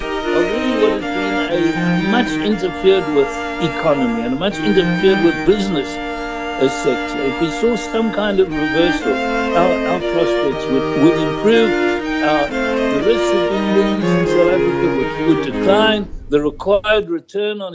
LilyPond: <<
  \new Staff \with { instrumentName = "violin" } { \time 4/4 \tempo 4 = 120 dis''2 f''4 g''4~ | g''4 f''2.~ | f''4 g''2 f''4~ | f''1~ |
f''4 g''4 f''4 dis''4 | d''4 dis''2 f''4 | g''4 f''8 dis''8 d''4 dis''4 | cis''8 c''8 ais'2 gis'4 | }
  \new Staff \with { instrumentName = "violin" } { \time 4/4 ais'4. a'8 ais'2~ | ais'1~ | ais'1~ | ais'1~ |
ais'2 c''2 | ais'1~ | ais'4 c''4 ais'2 | gis'2~ gis'8 g'8 dis'4 | }
  \new Staff \with { instrumentName = "viola" } { \time 4/4 g'8 f'8 dis'4 d'4 dis'4~ | dis'4 d'2.~ | d'4 dis'2 d'4~ | d'1~ |
d'4 dis'8 d'8 c'2 | f'4 g'2 f'4 | dis'4 c'4 f'4 dis'4 | f'2 dis'8. cis'16 c'4 | }
  \new Staff \with { instrumentName = "cello" } { \time 4/4 dis'8 d'8 c'4 ais4 dis8 f8 | g8 dis8 ais2.~ | ais4 dis8 f8 g8 dis8 ais4~ | ais1~ |
ais4 dis'4 a2 | ais4 dis2 d'4 | dis'4 a4 ais4 g4 | f8 dis8 cis4 dis4 gis,4 | }
>>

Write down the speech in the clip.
of really what has been a much interfered with economy and a much interfered with business uh, sector, if we saw some kind of reversal, our, our prospects would, would improve. Our the risks of doing business in South Africa would, would decline, the required return on